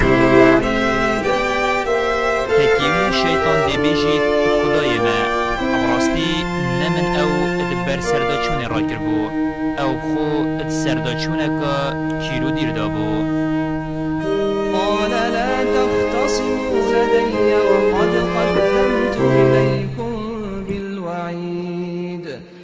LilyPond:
<<
  \new Staff \with { instrumentName = "violin" } { \time 4/4 \tempo 4 = 97 c''4 e''4 g''4 e''4 | f''4 e''4 d''2 | g''2 a''2~ | a''4 f''4 g''2~ |
g''1~ | g''2. dis''4~ | dis''4 c''2 ais'4 | c''4 d''2 c''4 | }
  \new Staff \with { instrumentName = "viola" } { \time 4/4 g'4 c''4 d''4 c''4~ | c''8 d''8 c''8 ais'8 a'2 | d''4 c''2.~ | c''4 d''4 ais'2~ |
ais'1~ | ais'1~ | ais'4 gis'2 ais'4 | gis'4. c''8 b'4 g'4 | }
  \new Staff \with { instrumentName = "cello" } { \time 4/4 e'4 g'2. | a'8 g'4. f'2~ | f'4 e'4 f'2~ | f'2 dis'2~ |
dis'1~ | dis'1~ | dis'1~ | dis'4 f'8 gis'8 g'8 f'8 e'4 | }
  \new Staff \with { instrumentName = "tuba" } { \time 4/4 c4 c'4 b4 ais4 | a8 b8 c'8 cis'8 d'2 | ais4 c'4 f2~ | f4 ais4 dis2~ |
dis1~ | dis2. g4~ | g4 gis2 g4 | gis8 g8 f4 g4 c4 | }
>>